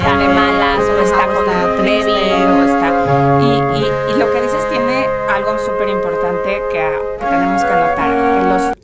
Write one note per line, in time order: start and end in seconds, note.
0.00 0.74 C#4
0.00 7.97 G#4
0.00 0.76 C#5
0.00 0.75 F5
0.75 1.52 G#3
0.75 1.52 C5
0.75 2.27 D#5
1.53 2.28 C4
1.53 2.65 D#5
2.28 3.04 C#4
2.28 3.80 F5
2.65 2.84 C#5
2.86 3.05 C5
3.05 3.78 C#3
3.05 3.80 C#5
3.78 7.20 G#3
3.78 7.20 C5
3.78 7.19 D#5
7.19 7.60 C#4
7.19 8.72 C#5
7.19 7.95 F5
7.60 7.98 B3
7.97 8.73 A#3
7.97 8.73 C#4
7.97 8.73 F#5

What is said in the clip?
O está de malas, o está con débil, o está... Y, y, y, lo que dices tiene algo súper importante que, que tenemos que notar, que los...